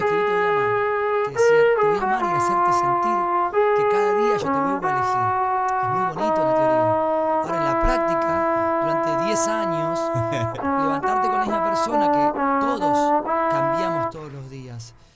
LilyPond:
\new Staff \with { instrumentName = "trombone" } { \time 4/4 \tempo 4 = 136 gis'2. ais'4 | gis'8 fis'8 f'2. | gis'2 cis'4 fis'4~ | fis'2 dis'2~ |
dis'4 e'2.~ | e'1 | cis'4 fis'4 e'4 d'4 | cis'4 d'4 e'2 | }